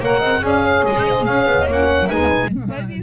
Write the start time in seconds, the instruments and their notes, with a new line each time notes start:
0.00 double bass A#3, saxophone A#4, horn C#5, oboe F#5
0.19 double bass C4, horn D#5
0.40 double bass C#4, saxophone G#4, horn D5
0.48 oboe F5
0.62 horn C#5
0.85 double bass G#3, oboe D#5
1.06 horn C5
1.25 double bass C#4, horn C#5, oboe F5
1.45 double bass B3
1.66 double bass A#3, saxophone C#4, oboe F#5
2.09 double bass G#3, saxophone D#4, horn B4, oboe G#5